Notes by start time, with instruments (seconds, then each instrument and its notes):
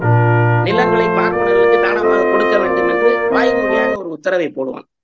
0.00 tuba A#2, trombone D4, horn F4, trumpet A#4
0.66 tuba F3, trombone A3, trumpet C5
1.31 tuba A#3, trombone A#3, trumpet D5
1.98 tuba A3, trombone C4, trumpet D#5
2.64 tuba A#3, trumpet D5
2.99 trombone A#3
3.29 tuba C4, horn C5, trumpet D#5
3.65 trombone A3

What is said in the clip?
நிலங்களை பார்ப்பனர்களுக்கு தானமாக கொடுக்க வேண்டும் என்று வாய்மொழியாக ஒரு உத்தரவை போடுவான்.